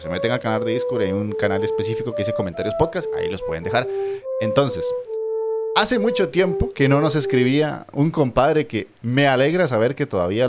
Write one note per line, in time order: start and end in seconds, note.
0.00 0.42 C#5
0.43 1.27 B4
1.27 2.10 A4
2.10 2.52 D5
2.53 2.95 E5
2.98 3.38 A4
3.38 3.59 B4
3.61 3.79 A4
3.79 4.21 G4
4.22 4.64 C5
4.65 5.05 B4
5.05 5.90 A4
5.93 6.32 B4
6.32 6.75 G4
6.76 7.18 A4
7.18 7.61 G4